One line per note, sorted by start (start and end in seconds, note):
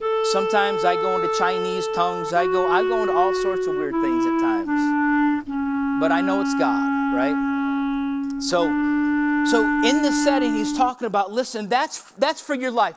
0.00 2.34 A4
2.35 3.89 F#4
3.89 4.64 E4
4.64 5.42 D4
5.46 8.56 C#4
8.56 10.90 D4